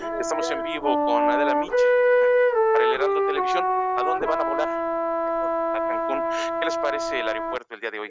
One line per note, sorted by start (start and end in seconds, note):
0.00 0.82 E4
0.82 1.66 D4
1.71 2.53 B4
2.53 2.95 A4
2.96 3.36 G4
3.36 4.21 F#4
4.23 7.58 E4